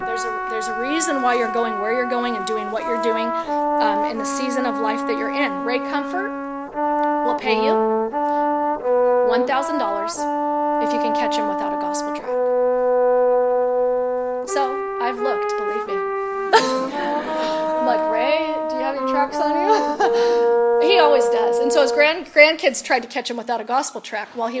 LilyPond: \new Staff \with { instrumentName = "trombone" } { \time 4/4 \tempo 4 = 87 fis'1 | e'4 d'4 cis'2~ | cis'4.~ cis'16 d'4 a4 d'16~ | d'8. b4 e'4 d'4~ d'16~ |
d'4.~ d'16 b2~ b16~ | b4 g'4 gis'4 g'4 | c'8 d'8 dis'2~ dis'8 c'8 | d'4 ais2. | }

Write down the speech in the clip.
There's a there's a reason why you're going where you're going and doing what you're doing um, in the season of life that you're in. Ray Comfort will pay you one thousand dollars if you can catch him without a gospel track. So I've looked, believe me. I'm like, Ray, do you have any tracks on you? he always does. And so his grand, grandkids tried to catch him without a gospel track while he